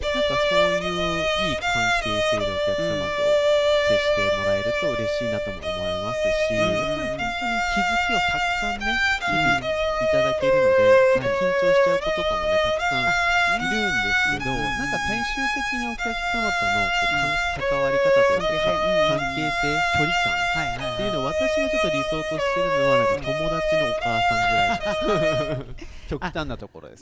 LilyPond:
\new Staff \with { instrumentName = "violin" } { \time 4/4 \tempo 4 = 75 d''4 dis''4 f''8 dis''8 d''4~ | d''2. dis''4~ | dis''4 f''2 g''8 f''8 | dis''4 c''4 cis''4 dis''4 |
f''4 fis''4 gis''2 | f''2 cis''4 dis''4 | f''2 dis''2 | cis''4 dis''4 f''4 dis''4 | }